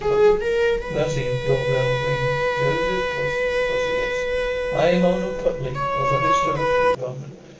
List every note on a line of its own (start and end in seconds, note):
0.01 0.40 G#4
0.40 0.80 A#4
0.80 5.73 B4
5.74 6.55 C#5
6.55 6.95 B4